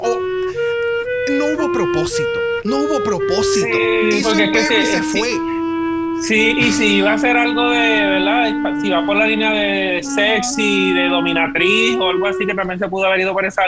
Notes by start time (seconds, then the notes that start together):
0.00 F#4
0.53 A#4
1.05 B4
1.56 F4
2.10 A#4
2.64 G#4
3.16 G4
3.68 F4
4.20 D#4
5.28 E4
6.33 D4
10.01 C#4
10.25 B3
10.50 C#4
11.55 F#4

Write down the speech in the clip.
oh, no hubo propósito, no hubo propósito. Sí, Hizo el perro y se sí. fue. Sí, y si va a ser algo de, ¿verdad? Si va por la línea de sexy, de dominatriz o algo así que también se pudo haber ido por esa